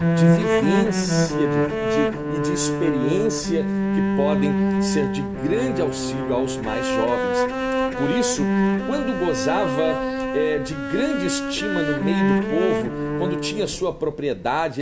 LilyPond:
\new Staff \with { instrumentName = "cello" } { \time 4/4 \tempo 4 = 140 e4 a8 g8 fis8 e8 d4 | a4 d2. | g1~ | g8 c2. c'8~ |
c'8 b4 c'4 b4 g8~ | g8 c'2.~ c'8~ | c'4 cis'2 d'4 | g4 a4 d2 | }